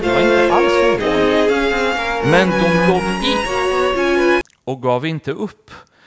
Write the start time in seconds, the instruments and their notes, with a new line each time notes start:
0.00 cello A3, viola F4, violin C5 F5
0.49 cello A#3, violin A#4 C#5
0.97 cello C4, viola D#4, violin G#4 D#5
1.47 viola C#4, cello C#4, violin F5
1.71 cello C4
1.95 cello A#3, violin A#4
2.23 cello G#3, violin F#5
2.45 cello F#3, violin B4 G#5
2.72 cello F3
2.94 cello F#3, violin A#4 A#5
3.20 cello G#3, violin B4
3.44 cello A#3, viola F#4, violin C#5
3.69 cello B3
3.93 cello C#4, viola F4, violin G#5
4.16 violin B4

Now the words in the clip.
Det var inte alls ovanligt. Men de låg i och gav inte upp.